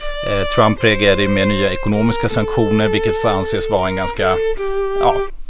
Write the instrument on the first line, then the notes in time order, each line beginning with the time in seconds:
violin
0.00 D5
0.77 C5
1.93 A#4
2.29 A4
3.78 A#4
4.18 A4
4.56 G4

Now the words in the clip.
Eh, Trump reagerade med nya ekonomiska sanktioner vilket får anses vara en ganska ja,